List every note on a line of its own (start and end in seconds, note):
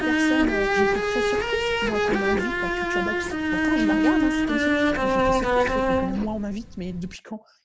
0.00 0.47 D#4
0.48 0.95 G4
0.95 1.41 G#4
1.41 1.87 A#4
1.87 2.11 G#4
2.14 2.38 G4
2.38 3.30 F4
3.30 4.48 D#4
4.48 4.95 D4
4.96 5.43 C4
5.43 5.66 B3
5.67 6.14 C4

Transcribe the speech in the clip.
personnes, euh, j'étais très surprise, moi, qu'on m'invite à Culture Box. Pourtant, je la regarde, hein, cette émission, mais j'étais surprise, je fais, mais comment moi on m'invite, mais depuis quand?